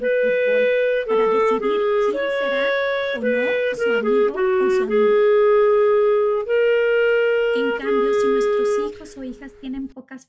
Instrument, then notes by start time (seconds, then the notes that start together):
clarinet
0.00 B4
1.06 A4
1.59 G#4
2.13 C#5
3.21 B4
3.77 A#4
4.02 G#4
4.34 F#4
4.86 G#4
6.46 A#4
7.82 G#4